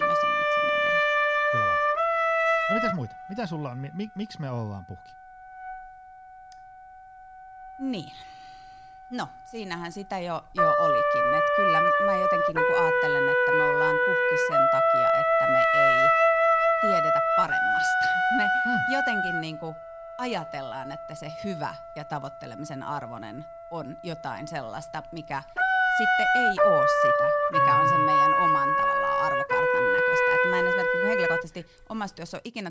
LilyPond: \new Staff \with { instrumentName = "trumpet" } { \time 4/4 \tempo 4 = 61 d''2 e''4 fis''4~ | fis''1~ | fis''2~ fis''8. d''4~ d''16~ | d''8. b'2 e''4~ e''16~ |
e''4.~ e''16 fis''2 e''16~ | e''1~ | e''2 fis''4 d''4 | cis''2 b'2 | }